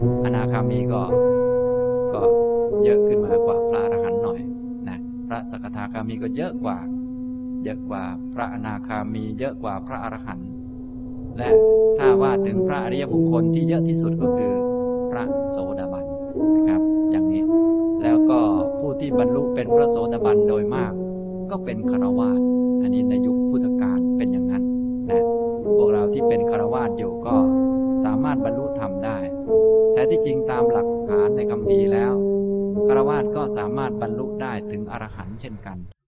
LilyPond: \new Staff \with { instrumentName = "tuba" } { \time 4/4 \tempo 4 = 55 b,4 b4 ais8 gis8 ais4 | b1~ | b2~ b8 a8 g8 fis8 | e4 b4 cis'4 dis'4 |
e'8 dis'8 cis'8 b8 ais8 gis8 fis4 | b2. ais8 gis8 | ais4 c'4 cis'4 a4 | ais8 gis8 g4 gis2 | }